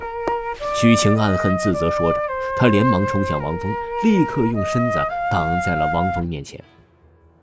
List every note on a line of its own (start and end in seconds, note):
0.00 0.56 A#4
0.59 1.15 D5
1.15 1.72 D#5
1.72 2.28 D5
2.28 3.39 C5
3.39 4.53 A#4
4.53 5.09 D#5
5.09 6.22 F5